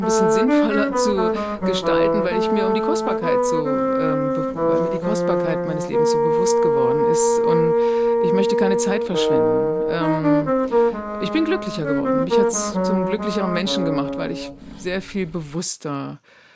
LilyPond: \new Staff \with { instrumentName = "bassoon" } { \time 4/4 \tempo 4 = 132 a4 d'8 cis'8 b8 a8 gis8 fis8 | e4 a2 b4 | c'2 e4 f4~ | f4 ais2.~ |
ais1 | dis2 dis'8 d'8 c'8 ais8 | gis2 cis'8 c'8 ais8 gis8 | fis4 gis4 cis2 | }